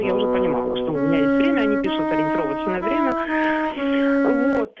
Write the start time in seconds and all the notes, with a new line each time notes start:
0.00 B2
0.92 C#4
1.84 D#4
2.81 E4
3.27 D#4
3.75 C#4